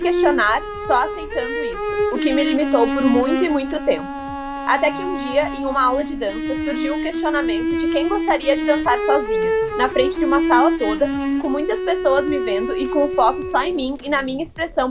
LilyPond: \new Staff \with { instrumentName = "viola" } { \time 4/4 \tempo 4 = 139 f'4 gis'2 ais'4 | gis'4 dis'4 cis'4. c'8 | cis'1~ | cis'2~ cis'8 dis'4.~ |
dis'8 e'2. dis'8~ | dis'8 gis'4 a'4 gis'8 fis'8 e'8~ | e'4 dis'8 cis'4 fis'4.~ | fis'1 | }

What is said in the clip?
questionar, só aceitando isso, o que me limitou por muito e muito tempo. Até que um dia, em uma aula de dança, surgiu o questionamento de quem gostaria de dançar sozinha, na frente de uma sala toda, com muitas pessoas me vendo e com o foco só em mim e na minha expressão